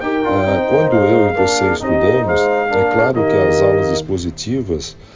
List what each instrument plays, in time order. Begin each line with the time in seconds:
0.00 tuba D#4, trombone G4, horn A#4, trumpet G5
0.24 tuba D4, trombone F4
0.44 tuba C4, trombone D#4, horn C5
0.70 tuba A#3
0.91 tuba G#3, trumpet F5
1.35 tuba A#3, trombone D4, horn A#4
1.57 horn G#4
1.79 tuba C4, trombone D#4, horn G4, trumpet D#5
2.02 tuba A#3
2.23 tuba G#3, horn C5, trumpet F5
2.68 tuba A#3, trombone D4, horn A#4
2.91 horn G#4
3.14 tuba D#3, trombone A#3, horn G4, trumpet D#5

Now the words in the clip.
Ah, quando eu e você estudamos, é claro que as aulas expositivas